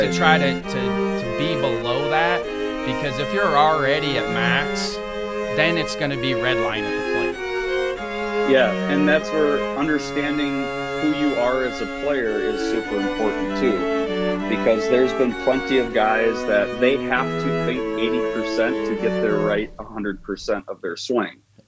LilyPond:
<<
  \new Staff \with { instrumentName = "violin" } { \time 4/4 \tempo 4 = 98 f''4 dis''2 d''4 | dis''2 f''2 | dis''2 cis''4 gis''4 | fis''4 f''4 dis''2 |
f''1 | fis''2 e''4 d''8 e''8~ | e''4 fis''4 dis''2 | e''4 cis''2 d''8 cis''8 | }
  \new Staff \with { instrumentName = "violin" } { \time 4/4 a'4 ais'4 c''4 ais'4 | gis'8 ais'8 c''4 cis''2 | c''2 cis''4 gis'4 | ais'8 c''8 cis''2 c''4 |
cis''1 | a'4 b'4. a'4 b'8 | a'8 g'8 fis'2. | gis'4 e'4 a'2 | }
  \new Staff \with { instrumentName = "viola" } { \time 4/4 c'4 g'4 f'2 | dis'4 gis'2.~ | gis'2 f'4 dis'8 f'8 | fis'4 gis'4 ais'4 gis'4~ |
gis'1 | fis'8 e'8 d'4. cis'8 d'4 | cis'2 b2~ | b4 a4 e'4 fis'4 | }
  \new Staff \with { instrumentName = "cello" } { \time 4/4 f4 g4 a4 ais4 | c'4 gis4 cis8 dis8 f8 g8 | gis2 ais4 c'4 | ais4 gis4 fis4 gis4 |
cis2. cis'4 | d'8 cis'8 b8 a8 g8 a8 fis8 g8 | a4 ais4 b4 b,4 | e4 a4. gis8 fis8 e8 | }
>>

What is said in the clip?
to try to, to to be below that because if you're already at max, then it's going to be red line at the plate. Yeah, and that's where understanding who you are as a player is super important too. Because there's been plenty of guys that they have to think 80% to get their right 100% of their swing